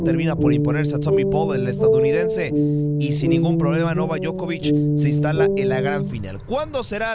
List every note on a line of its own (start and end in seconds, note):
0.00 0.36 E3
0.37 1.07 D3
1.07 1.78 G3
1.78 2.49 A3
2.49 3.20 D3
3.23 3.94 E3
3.94 4.62 F#3
4.62 5.33 D3
5.35 6.06 G3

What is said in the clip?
termina por imponerse a Tommy Paul, el estadounidense, y sin ningún problema Nova Djokovic se instala en la gran final. ¿Cuándo será